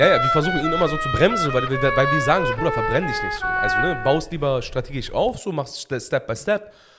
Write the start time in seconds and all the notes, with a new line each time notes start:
0.00 E5
0.42 F#5
0.63 E5
0.85 D#5
1.29 E5
1.48 D#5
1.72 C#5
2.34 B4
2.57 A4
3.01 G#4
3.39 F#4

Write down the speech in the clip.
Ja, ja, wir versuchen ihn immer so zu bremsen, so, weil, wir- weil wir sagen so, Bruder, verbrenn dich nicht so. Also, ne, baust lieber strategisch auf, so machst Ste- Step by Step